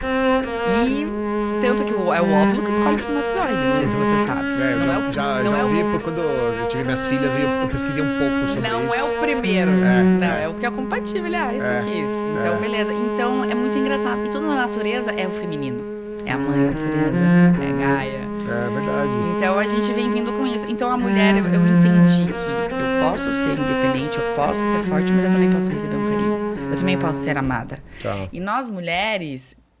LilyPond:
\new Staff \with { instrumentName = "cello" } { \time 4/4 \tempo 4 = 70 c'8 ais8 gis4. g8 gis8 ais8 | c'8 gis8 cis'4 gis4 ais4 | c'4 cis'4 ais4 fis4 | gis1~ |
gis2. cis8 dis8 | f8 cis8 gis2.~ | gis8 g8 f4 ais8 c'8 cis'8 c'8 | ais8 gis8 fis4 gis4 cis4 | }